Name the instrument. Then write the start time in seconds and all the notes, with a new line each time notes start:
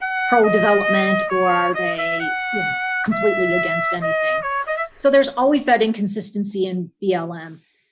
trumpet
0.00 F#5
0.43 D#5
1.29 C#5
1.74 D#5
1.97 E5
2.19 F#5
3.10 E5
4.00 D#5
4.41 C#5
4.66 D#5
4.76 E5